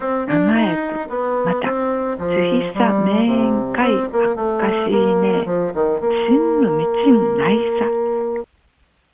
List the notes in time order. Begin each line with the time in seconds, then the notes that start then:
0.00 C4
0.27 D4
0.53 D#4
1.09 B3
1.63 C4
2.18 F3
2.74 G3
3.26 C3
3.80 C4
4.12 A#3
4.35 A3
4.91 A#3
5.45 F3
5.73 D#3
6.00 A#3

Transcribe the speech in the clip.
名前と、また、スヒサメーンカイアッカシーネ真の道ないさ。